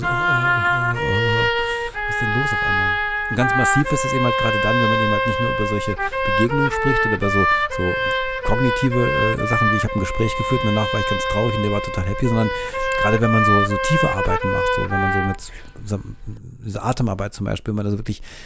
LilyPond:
\new Staff \with { instrumentName = "oboe" } { \time 4/4 \tempo 4 = 125 f'2 ais'2 | gis'2. g'4 | c''1~ | c''8 g'16 c''8. ais'8 a'4 d''4 |
c''4. b'4 c''4 d''8~ | d''8 c''2.~ c''8~ | c''4. b'4 c''4 d''8~ | d''8 c''4 b'16 a'16 b'4 g'4 | }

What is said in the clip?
so, oh, oh, oh, was ist denn los auf einmal? Und ganz massiv ist es eben halt gerade dann, wenn man eben halt nicht nur über solche Begegnungen spricht oder über so, so kognitive äh, Sachen wie ich habe ein Gespräch geführt und danach war ich ganz traurig und der war total happy, sondern gerade wenn man so, so tiefe Arbeiten macht, so wenn man so mit so, diese Atemarbeit zum Beispiel, wenn man da so wirklich